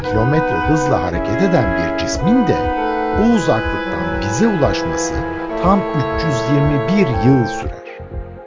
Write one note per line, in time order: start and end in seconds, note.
0.00 1.11 B3
0.00 1.09 D#4
0.00 1.10 B4
0.00 1.11 F#5
1.09 2.20 C#4
1.09 2.18 E4
1.09 2.17 G#4
1.09 2.19 E5
2.17 2.74 B3
2.17 3.28 D#4
2.17 5.44 B4
2.17 3.28 F#5
2.74 3.27 A3
3.27 3.82 G#3
3.27 7.62 E4
3.27 5.48 G#5
3.84 4.38 F#3
4.40 5.48 E3
5.48 7.62 A3
5.48 7.62 C#5
5.48 7.11 E5
7.11 7.62 G5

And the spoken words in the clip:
kilometre hızla hareket eden bir cismin de o uzaklıktan bize ulaşması tam 321 yıl sürer.